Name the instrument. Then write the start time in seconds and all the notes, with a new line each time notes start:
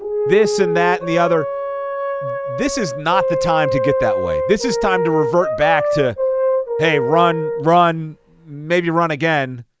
horn
0.00 G#4
1.00 C#5
3.08 C5
4.59 A#4
5.37 D#5
5.60 D5
6.16 C5
6.66 A#4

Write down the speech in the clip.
this and that and the other, this is not the time to get that way. This is time to revert back to hey, run, run, maybe run again